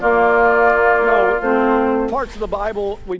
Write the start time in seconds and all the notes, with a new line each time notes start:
0.00 A#3 F4 D5
1.41 A3 C4 C5